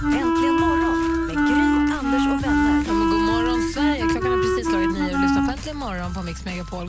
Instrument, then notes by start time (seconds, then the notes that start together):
clarinet
0.00 D4
0.19 E4
1.31 D4
1.98 C#4
2.42 D4
2.85 E4
3.73 D4
3.97 E4
4.17 F#4
4.60 E4
4.96 D4
5.09 C#4